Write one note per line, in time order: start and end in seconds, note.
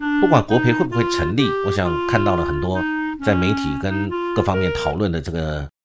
0.00 0.43 D4
0.47 0.89 D#4
0.89 1.34 F4
1.35 1.80 G4
1.81 2.71 F4
2.71 3.16 D#4
3.17 3.85 C#4
3.86 4.08 D#4
4.08 4.50 F4
4.50 4.95 A#4